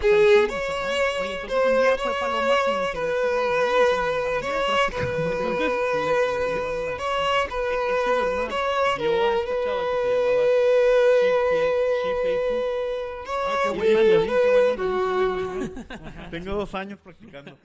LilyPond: \new Staff \with { instrumentName = "violin" } { \time 4/4 \tempo 4 = 122 gis'4 cis''2 c''4 | cis''2 b'2~ | b'4 cis''4 b'2~ | b'2~ b'16 cis''4 b'8.~ |
b'4~ b'16 cis''4 ais'4 b'8.~ | b'1~ | b'2. cis''4 | a'4 b'4 fis'2 | }